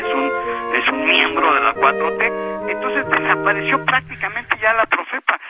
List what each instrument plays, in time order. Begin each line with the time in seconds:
0.00 tuba A3, trombone F4, horn C5, trumpet F5
0.43 tuba A#3, horn A#4, trumpet C#5
0.86 tuba C4, trombone D#4, horn G#4, trumpet D#5
1.29 tuba C#4, trombone C#4, trumpet F5
1.73 tuba G3, trombone A#3, horn A#4, trumpet D#5
2.16 trombone D#4, trumpet C#5
2.59 tuba G#3, horn G#4, trumpet B4
3.02 tuba D#3, horn G4, trumpet A#4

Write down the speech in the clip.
es un, es un miembro de la 4T. Entonces desapareció prácticamente ya la Profepa.